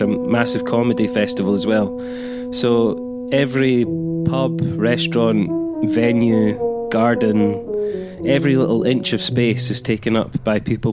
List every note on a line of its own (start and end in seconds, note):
0.00 3.82 B3
3.83 5.46 E3
5.46 5.72 E4
5.72 6.00 D#4
6.00 6.28 C#4
6.29 6.57 B3
6.57 7.11 A#3
7.13 7.37 B3
7.37 7.64 A#3
7.66 7.91 G#3
7.91 8.18 F#3
8.18 8.73 E3
8.75 9.29 F#3
9.29 9.84 B2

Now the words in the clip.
a massive comedy festival as well. So every pub, restaurant, venue, garden, every little inch of space is taken up by people